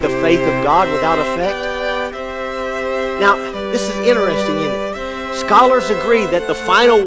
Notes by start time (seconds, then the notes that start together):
0.00 C3 E4 G4 C5
0.69 C4 G4 C5 E5
1.41 B3 D5 G5
2.12 C4 C5 E5
3.50 G3 B4 D5
4.93 C4 C5 E5
5.64 B3
6.33 A3 A4 F#5